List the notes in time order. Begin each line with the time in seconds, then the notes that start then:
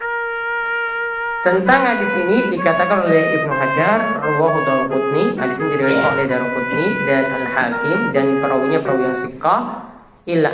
0.00 A#4
1.65 B4
2.56 C#5
3.05 D#5
3.49 C5
3.95 C#5
4.21 C5
4.45 C#5
4.89 G#4
5.37 F#4
5.58 G#4
5.82 A#4
6.28 B4
7.70 A#4
8.15 G#4
8.85 F#4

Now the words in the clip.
Tentang hadis ini dikatakan oleh Ibnu Hajar, Rawahu Daruqutni, hadis ini diriwayatkan oleh Daruqutni dan Al-Hakim dan perawinya perawi yang illa